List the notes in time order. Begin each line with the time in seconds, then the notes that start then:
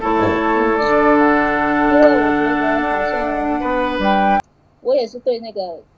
0.00 A3 E4 A4 C#5
0.77 D3 D5
0.84 D4
1.18 F#5
2.80 D4
3.60 B3 B4
3.99 G3 G5